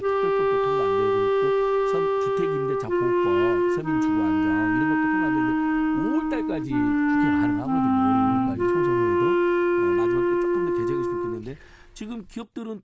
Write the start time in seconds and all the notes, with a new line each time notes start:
0.00 G4
2.87 F4
3.81 D#4
6.67 D4
7.62 C4
8.56 F4